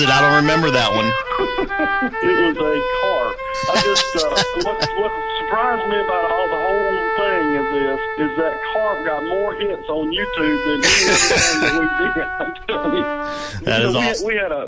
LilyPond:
\new Staff \with { instrumentName = "oboe" } { \time 4/4 \tempo 4 = 142 g'4 a'8 b'8 c''4 b'4 | g'4 a'4 b'2 | c''2 b'4 a'4~ | a'1~ |
a'1~ | a'1 | b'2 a'8 g'8 fis'4~ | fis'2 d'2 | }